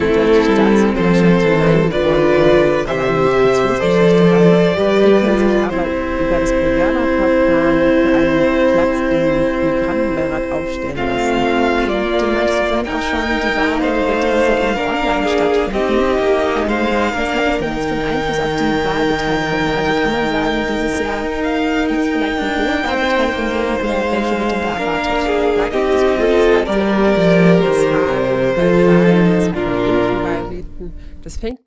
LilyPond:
<<
  \new Staff \with { instrumentName = "violin" } { \time 4/4 \tempo 4 = 63 a'4 c''4 d''4 e''4 | d''2 c''2~ | c''2.~ c''8 f''8~ | f''8 d''4 g''4 f''4.~ |
f''8 dis''4 f''4 g''4.~ | g''2~ g''8 f''8 g''4~ | g''4 f''2 dis''4 | d''4 c''2 ais'4 | }
  \new Staff \with { instrumentName = "violin" } { \time 4/4 e'4 a'4 b'4 c''4~ | c''4 b'4 g'2~ | g'2.~ g'8 f'8~ | f'4. ais'4 c''4 ais'8 |
gis'8 g'4 c''8 ais'2~ | ais'1 | c''2 ais'8 gis'8 g'8 a'8 | ais'2 a'4 f'4 | }
  \new Staff \with { instrumentName = "viola" } { \time 4/4 c'2 f'4 g'4 | a'4 g'8 f'8 e'2~ | e'2.~ e'8 c'8~ | c'8 ais4 dis'2 d'8~ |
d'8 dis'4. d'8 dis'4.~ | dis'1~ | dis'2 d'4 dis'8 f'8 | g'2 f'8 dis'8 d'4 | }
  \new Staff \with { instrumentName = "cello" } { \time 4/4 a8 g8 f8 e8 d4 c4 | f4 g4 c'2~ | c'2.~ c'8 a8~ | a8 ais4 dis'4 a4 ais8~ |
ais8 c'8 ais8 gis8 ais8 dis4.~ | dis2 dis'4. d'8 | c'8 ais8 gis4 ais4 c'4 | g8 f8 dis8 c8 f4 ais,4 | }
>>